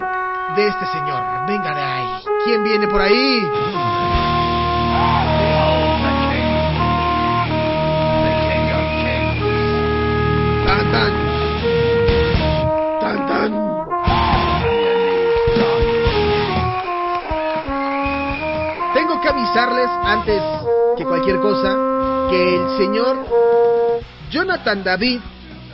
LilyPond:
\new Staff \with { instrumentName = "trombone" } { \time 4/4 \tempo 4 = 80 fis'2. gis'4~ | gis'4 f'2 dis'4 | cis'8 dis'8 f'4 dis'2~ | dis'8 gis'2. ais'8~ |
ais'8 dis'4 cis'8 dis'8 f'4 ais'8~ | ais'4. gis'8 fis'8 f'8 dis'8 cis'8~ | cis'8 dis'8 f'2 dis'8 ais8 | c'2. ais4 | }